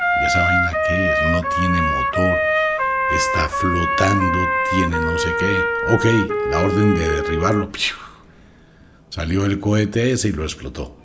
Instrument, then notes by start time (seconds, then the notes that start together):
trumpet
0.00 F5
0.72 D#5
1.42 C#5
2.13 D#5
2.78 C5
3.51 C#5
4.20 C5
4.92 A#4
6.29 G#4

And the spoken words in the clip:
¿Y esa vaina qué es? No tiene motor, está flotando, tiene no sé qué. Ok, la orden de derribarlo. Salió el cohete ese y lo explotó.